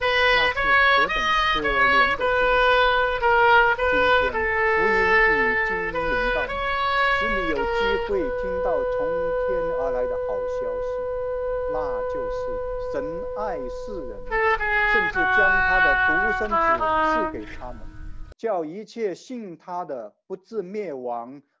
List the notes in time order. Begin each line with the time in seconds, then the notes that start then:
0.00 B4
0.55 C#5
1.08 D#5
1.62 C#5
2.19 B4
3.21 A#4
3.78 B4
4.33 A4
5.93 B4
6.48 C#5
7.56 A#4
8.10 B4
14.30 A4
14.59 G#4
15.14 F#4
16.50 E4
16.78 D#4